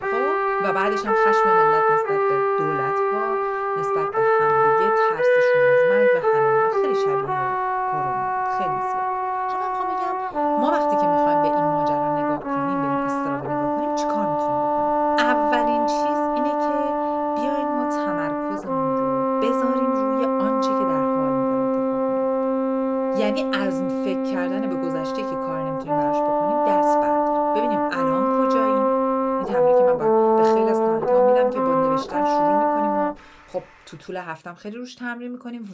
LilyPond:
\new Staff \with { instrumentName = "trombone" } { \time 4/4 \tempo 4 = 58 g'4 a'4 g'2 | a'4 b'4 a'8 g'8 fis'4~ | fis'2 d'2 | cis'4 d'2.~ |
d'2 c'2~ | c'1~ | c'4 d'2 c'4~ | c'8 b8 a4 b8 c'8 d'4 | }